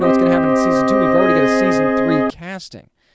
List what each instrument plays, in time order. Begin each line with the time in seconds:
0.00 tuba C4, trombone G4, horn C5, trumpet D#5
1.17 trombone G#4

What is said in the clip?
know what's going to happen in season two. We've already got a season three casting.